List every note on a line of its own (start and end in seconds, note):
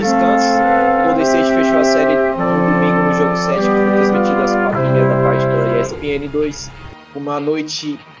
0.00 0.61 A3
0.00 3.54 C4
0.00 1.18 A4
0.00 1.17 F5
0.61 1.20 B3
1.17 2.36 C4
1.17 2.36 G4
1.17 2.35 E5
2.36 3.53 F3
2.36 3.56 A4
2.36 4.73 D5
3.53 4.71 G3
3.53 4.72 B3
3.53 4.13 G4
4.13 4.72 F4
4.73 5.90 C3
4.73 5.91 G3
4.73 5.91 E4
4.73 5.93 C5